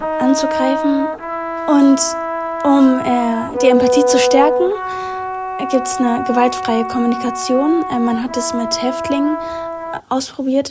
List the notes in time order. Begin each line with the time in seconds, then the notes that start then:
0.00 D#4
1.18 E4
3.52 B3
4.71 F#4
8.24 E4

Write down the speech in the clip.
anzugreifen. Und um äh, die Empathie zu stärken, gibt es eine gewaltfreie Kommunikation. Äh, man hat es mit Häftlingen ausprobiert